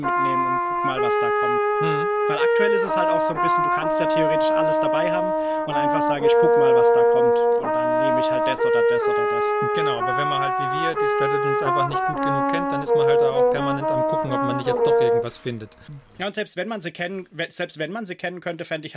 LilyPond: \new Staff \with { instrumentName = "trombone" } { \time 4/4 \tempo 4 = 126 f'2 gis'2~ | gis'4 ais'4 dis'4 f'4 | dis'1 | d'4 ais2. |
dis'2 ais'4 gis'4~ | gis'4 fis'2 gis'4~ | gis'8 f'8 fis'8 cis'4. ais4 | b8 cis'8 dis'4 cis'8. b16 ais4 | }